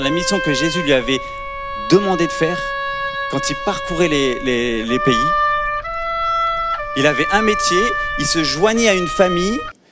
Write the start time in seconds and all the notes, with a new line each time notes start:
0.00 C5
0.99 C#5
4.87 D5
5.83 E5
6.77 D5
8.74 D#5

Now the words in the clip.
la mission que Jésus lui avait demandé de faire quand il parcourait les, pays, il avait un métier, il se joignait à une famille,